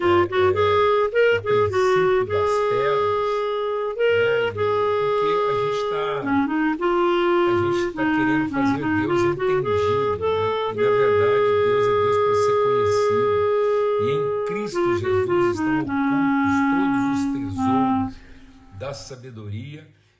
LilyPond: \new Staff \with { instrumentName = "clarinet" } { \time 4/4 \tempo 4 = 106 f'8 fis'8 gis'4 ais'8 gis'8 fis'4 | gis'2. ais'4 | gis'2. cis'8 dis'8 | f'2 dis'4 cis'8 dis'8 |
f'8 fis'8 gis'4 a'4 gis'4~ | gis'1~ | gis'2 f'8 fis'8 f'8 dis'8 | cis'2. c'4 | }